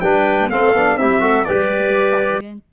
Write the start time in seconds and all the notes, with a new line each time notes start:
0.00 G3 D4 B4 G5
0.49 A3 C4 A4 F5
0.73 B3 D4
0.96 C4 E4 G4 E5
1.20 F#4 A4
1.44 G3 G4 B4 D5